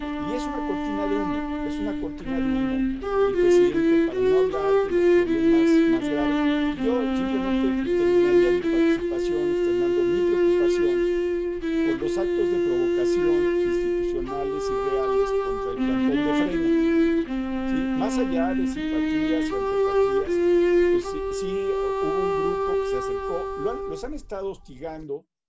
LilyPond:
\new Staff \with { instrumentName = "viola" } { \time 4/4 \tempo 4 = 80 d'2. c'4 | g'8 f'8 e'8 fis'8 g'8 f'8 e'4 | d'4 c'4. f'4 e'8 | f'2.~ f'8 e'8 |
f'2. g'4~ | g'4 c'8 d'8 e'4 c'4~ | c'4 dis'4 g'4 f'4 | g'1 | }